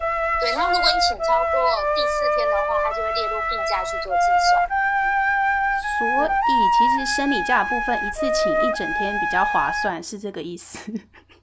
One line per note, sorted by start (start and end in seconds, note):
0.00 0.56 E5
0.56 1.14 F5
1.18 1.75 E5
1.75 2.90 D5
2.90 4.06 E5
4.09 4.67 F5
4.69 5.82 G5
5.82 6.25 G#5
6.27 6.41 G5
6.41 6.97 A#5
6.97 8.14 G#5
8.15 8.73 D#5
8.73 9.89 G#5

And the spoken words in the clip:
对，然后如果你请超过第四天的话，它就会列入病假去做计算。所以其实生理假的部分一次请一整天比较划算，是这个意思。